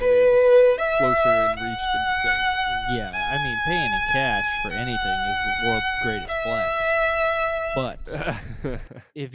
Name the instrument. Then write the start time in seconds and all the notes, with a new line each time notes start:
violin
0.00 B4
0.77 E5
1.56 F#5
3.12 G#5
4.69 F#5
6.28 E5